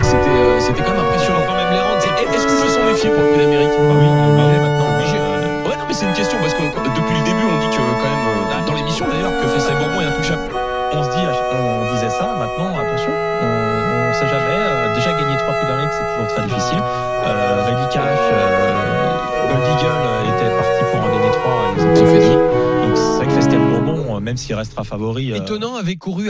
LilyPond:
<<
  \new Staff \with { instrumentName = "violin" } { \time 4/4 \tempo 4 = 80 b'4 cis''4 d''4 e''4 | fis''1 | gis''4 a''2. | fis''2 dis''2~ |
dis''4 e''2.~ | e''2 dis''2 | cis''4 dis''2 cis''4 | b'8 ais'8 gis'4 fis'4 e'4 | }
  \new Staff \with { instrumentName = "viola" } { \time 4/4 fis'4 cis''4. b'8 a'4~ | a'1 | b'4 cis''2.~ | cis''2 b'2~ |
b'1~ | b'1 | cis''4. b'16 ais'16 b'4 ais'4 | b'4 e'4 dis'4 cis'4 | }
  \new Staff \with { instrumentName = "trombone" } { \time 4/4 d'4 fis'2 e'4 | d'1~ | d'4 e'2. | cis'2 fis'2~ |
fis'4 gis'2.~ | gis'2 fis'2~ | fis'1~ | fis'4 b4. a8 gis4 | }
  \new Staff \with { instrumentName = "double bass" } { \time 4/4 b4 ais4 b4 cis'4 | d'4 d2 d'4 | b4 a2. | ais2 b2~ |
b4 e2.~ | e2 b,4 b4 | ais4 b4 b,4 fis4 | dis4 e4 b,4 cis4 | }
>>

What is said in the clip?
C'était, euh, c'était quand même il impressionnant. faut quand même les rendre. Est-ce qu'on peut s'en méfier pour le prix d'Amérique Bah oui, on est obligé Ah maintenant. t'es obligé. euh, Ouais, non, mais c'est une question parce que euh, depuis le début, on dit que quand même, euh, Bah, dans l'émission d'ailleurs, que mais Bourbon est intouchable. On se dit, on disait ça. Maintenant, attention, on, on sait jamais. Euh, déjà gagner trois prix d'Amérique, c'est toujours très difficile. Euh, Reddy Cash, euh, Bold Eagle était parti pour en gagner trois, et ils ont pas Ils ont fait deux. Donc c'est vrai que Festem Bourbon, euh, même s'il restera favori, euh, Étonnant, avait couru